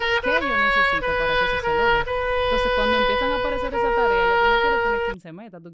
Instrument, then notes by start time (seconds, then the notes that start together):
oboe
0.00 A#4
0.23 B4
0.40 C#5
1.01 B4
1.63 A#4
2.06 B4
3.72 A#4